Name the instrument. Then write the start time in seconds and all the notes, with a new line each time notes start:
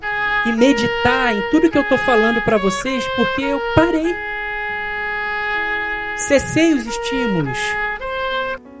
oboe
0.02 G#4
0.57 A#4
1.71 G#4
2.55 C#5
2.84 C5
3.41 A#4
4.03 G#4
6.86 A#4
7.45 G#4
8.00 C5